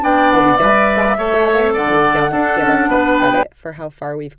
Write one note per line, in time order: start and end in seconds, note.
0.00 0.59 B3
0.00 0.57 D4
0.00 1.17 D5
0.00 0.31 G5
0.31 0.56 F#5
0.56 1.17 G3
0.56 1.16 B4
0.56 1.71 E5
1.17 1.74 A3
1.17 2.30 A4
1.17 1.73 C#5
1.73 2.31 D3
1.73 2.30 D5
1.73 3.17 F#5
2.30 3.43 D4
2.30 2.60 D4
2.30 2.88 A4
2.60 2.87 C#4
2.87 3.43 B3
2.87 3.43 B4
3.17 3.43 G5